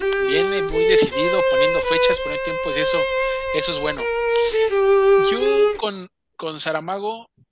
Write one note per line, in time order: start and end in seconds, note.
0.00 0.70 G4
0.72 1.08 A4
1.11 1.83 C5
1.83 2.16 B4
2.16 3.96 C5
3.97 4.51 A#4
4.51 4.70 A4
4.70 5.39 G4
5.39 5.75 G#4